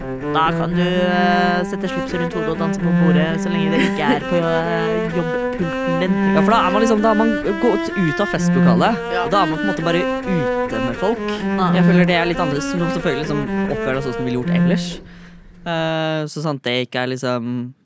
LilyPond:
\new Staff \with { instrumentName = "cello" } { \time 4/4 \tempo 4 = 129 c8 d8 e8 f8 g2 | c'8 b8 a8 g8 f4 g4~ | g4 c'8 b8 a4 b4 | c'4 g4 c'4 d'4 |
e'4 f'4 f4 ais4 | dis'8 d'8 c'4 b4 c'8 ais8 | gis8 g8 f4 ais8 c'8 cis'8 c'8 | ais8 gis8 g8 a8 ais4 f4 | }